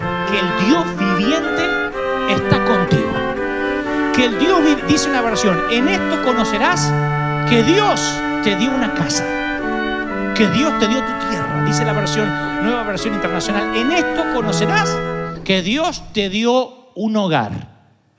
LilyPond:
<<
  \new Staff \with { instrumentName = "oboe" } { \time 4/4 \tempo 4 = 125 c''2 d''8 dis''8 f''4 | dis''4 d''4 c''4 b'4 | a'4 b'4 cis''4 d''4 | e''2 fis''2~ |
fis''2. g''4 | fis''4 e''2. | fis''2. e''4 | fis''2 e''2 | }
  \new Staff \with { instrumentName = "trumpet" } { \time 4/4 a'2 f'8 g'8 gis'4 | g'2~ g'8 fis'8 g'4 | fis'4 g'4 fis'2 | b'4 a'2.~ |
a'2. b'4 | fis'4 b'4 a'2~ | a'2. gis'4 | cis''4 b'8 a'8 gis'2 | }
  \new Staff \with { instrumentName = "cello" } { \time 4/4 f'2 d'2 | c'4 b4 c'4 d'4~ | d'4 e'8 d'8 cis'4 b8 d'8~ | d'4 cis'4 d'2~ |
d'1~ | d'2. cis'4 | d'2. e'4~ | e'4 dis'4 b2 | }
  \new Staff \with { instrumentName = "double bass" } { \time 4/4 f8 g8 a8 f8 ais4 b4 | c'4 g4 a4 b8 c'8 | d'4 c'8 b8 ais4 b4 | g4 a4 d2~ |
d4 d'4 cis'4 b4 | a4 g4 a2 | d2 d'4 cis'8 b8 | a4 b4 e2 | }
>>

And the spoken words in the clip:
que el Dios viviente está contigo. Que el Dios, dice una versión, en esto conocerás que Dios te dio una casa, que Dios te dio tu tierra, dice la versión, nueva versión internacional. En esto conocerás que Dios te dio un hogar.